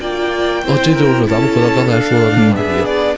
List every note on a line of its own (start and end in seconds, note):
0.00 0.63 A#3
0.00 0.64 F4
0.00 0.64 D5
0.00 1.27 G5
0.63 1.27 C4
0.63 1.90 E4
0.63 0.92 C5
0.92 1.24 A#4
1.27 1.89 C#4
1.27 2.55 A4
1.27 1.89 A5
1.89 2.51 D4
1.89 3.16 D4
1.89 2.53 F5
2.51 3.15 B3
2.51 3.16 G#4
2.51 2.85 E5
2.85 3.16 D5